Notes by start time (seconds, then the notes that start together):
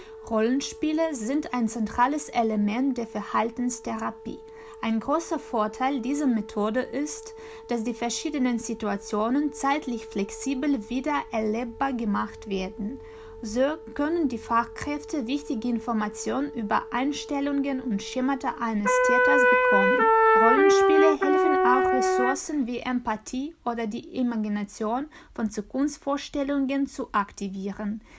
0.00 A4
18.84 B4
19.98 A4
20.56 G4
21.21 F#4